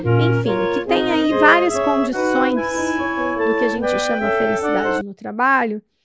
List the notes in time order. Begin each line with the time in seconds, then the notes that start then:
0.00 A#2 C#4 F4 A#4
0.44 A#3 F4 A#4 C#5
0.83 C4 D#4 G#4 D#5
1.06 A#4
1.28 G#3 G#4 C5
1.67 C#4 C#5 E5
2.10 D#4 F#4 B4 F#5
2.52 E4 G#5
2.76 D#4
2.96 C#4 C#5
3.16 B3
3.35 A3 A5
3.76 B3 B4 D5 G5
4.18 C#4 A4 E5
4.61 D4 D5 F#5
4.82 D#4 C5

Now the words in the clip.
enfim, que têm aí várias condições do que a gente chama felicidade no trabalho,